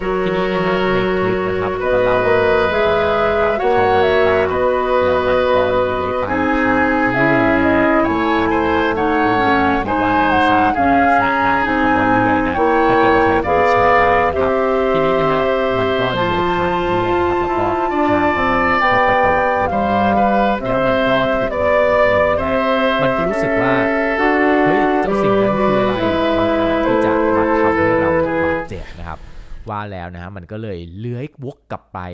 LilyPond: <<
  \new Staff \with { instrumentName = "flute" } { \time 4/4 \tempo 4 = 67 cis''2 dis''4 e''4 | fis''8 e''8 dis''2 gis''4 | e''8 dis''8 gis''4 fis''4 gis''8 fis''8 | f''8 ais''8 gis''4 g''4 f''4 |
e''2 a''2~ | a''4 g''4 f''4 e''4 | d''4 e''2 fis''4 | d''4 e''4 c''4 b'4 | }
  \new Staff \with { instrumentName = "oboe" } { \time 4/4 ais'2 b'2 | cis''4 b'2 gis'4~ | gis'4 cis''8 c''8 cis''4 c''4 | gis'2 cis''4 d''4 |
c''1 | d''2 c''8 b'8 c''4 | d''4 c''4 a'2 | b'2~ b'8 a'4 gis'8 | }
  \new Staff \with { instrumentName = "clarinet" } { \time 4/4 fis'2. gis'4 | fis'2. dis'4 | e'2 dis'8 cis'8 dis'4 | cis'4 dis'4 e'4 gis'4 |
g'2 f'2~ | f'4 g'2.~ | g'2. fis'4 | g'8 fis'8 e'2. | }
  \new Staff \with { instrumentName = "bassoon" } { \time 4/4 fis2 b8 ais8 gis4 | ais4 b2 c'4 | cis'4 a2 gis4 | cis'4 c'4 ais4 b4 |
c'2 f4 f'8 e'8 | d'8 c'8 b4 g4 c'4 | b4 c'4 cis'4 d'4 | g4 gis4 a4 e4 | }
>>